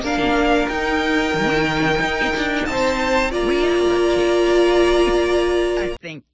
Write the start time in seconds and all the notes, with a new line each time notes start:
0.00 A#3 D4 A#4 F5
0.68 D#4 G5
1.34 D#3
2.01 D#4
2.35 D4
2.65 C4 C5 A5
3.30 A#3 F4 D5 A#5